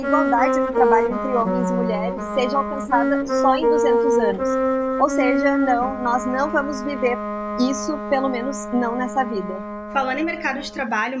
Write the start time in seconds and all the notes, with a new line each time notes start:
0.02 C#4
0.36 C4
0.73 A#3
1.09 G#3
1.44 F#3
2.15 G#3
2.87 C#4
3.28 C4
3.60 A#3
4.37 C4
5.05 C#4
5.80 G#3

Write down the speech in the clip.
igualdade no trabalho entre homens e mulheres seja alcançada só em 200 anos. Ou seja, não, nós não vamos viver isso, pelo menos não nessa vida. Falando em mercado de trabalho,